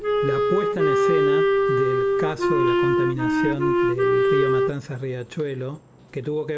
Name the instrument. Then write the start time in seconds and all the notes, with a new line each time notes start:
clarinet
0.00 G#4
0.76 G4
2.38 F4
3.14 D#4
3.57 F4
3.95 G4